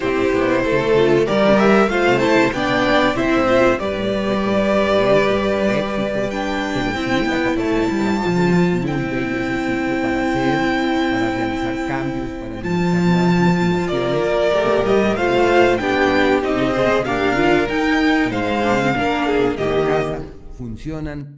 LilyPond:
<<
  \new Staff \with { instrumentName = "violin" } { \time 4/4 \tempo 4 = 95 c''2 d''8 e''8 f''8 a''8 | g''4 e''4 d''2~ | d''2 g''2 | a''2 g''2~ |
g''1 | a''2 d''4. dis''8 | f''4 g''4 dis''4 f''4 | g''4 f''2 dis''4 | }
  \new Staff \with { instrumentName = "violin" } { \time 4/4 g'4 a'4 ais'4 c''4 | d''4 c''4 b'2~ | b'2. c''4~ | c''1~ |
c''1~ | c''2 ais'2 | c''4 g'4. c''8 ais'4~ | ais'4 c''4 ais'8 gis'8 g'4 | }
  \new Staff \with { instrumentName = "viola" } { \time 4/4 e'4. f'8 g'4 f'8 e'8 | d'4 e'8 f'8 g'2~ | g'2 d'4 e'4~ | e'4 f'4 e'2~ |
e'1 | f'2. g'4 | f'4 d'4 dis'8 gis'8 g'8 f'8 | dis'4. d'16 c'16 d'4 ais4 | }
  \new Staff \with { instrumentName = "cello" } { \time 4/4 c'8 b8 a4 g4 a4 | b4 c'4 g2~ | g2. c'8 b8 | a8 g8 f4 c'2~ |
c'1 | f2 ais4 a8 g8 | a4 b4 c'4 d'4 | dis'4 gis4 ais4 dis4 | }
>>